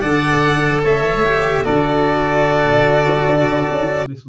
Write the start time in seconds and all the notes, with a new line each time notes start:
0.00 D3 A4 D5 F#5
0.83 A3 C#5 E5
1.24 G4
1.63 D3 F#4 A4 D5
3.25 D4
3.70 C#4